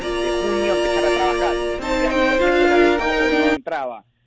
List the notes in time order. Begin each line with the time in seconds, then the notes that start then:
0.00 A#3 F4 D5 A#5
1.78 C4 D#4 C5 A5
2.10 G5
2.38 D4 F4 F5
2.68 A#4
2.98 D#4 G5
3.29 D4